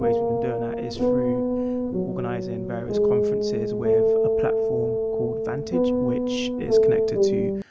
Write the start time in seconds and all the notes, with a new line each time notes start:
0.00 A#3
0.99 B3
1.92 F#3
2.88 G#3
3.82 A3
5.71 B3
6.67 A3
7.14 G3